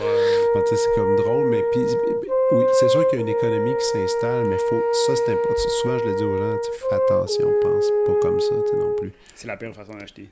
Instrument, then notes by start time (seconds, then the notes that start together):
horn
0.00 A#4
2.27 C5
3.17 A#4
6.81 C5
7.26 G#4